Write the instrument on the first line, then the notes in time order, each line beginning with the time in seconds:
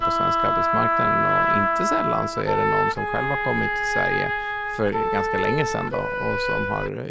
oboe
0.00 E4
2.45 A4
2.96 G#4
4.92 A4
5.92 B4